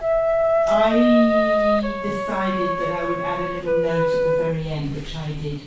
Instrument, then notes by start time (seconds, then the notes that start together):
flute
0.00 E5
0.90 D#5
1.81 C#5
3.64 B4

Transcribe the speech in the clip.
I decided that I would add a little note at the very end, which I did.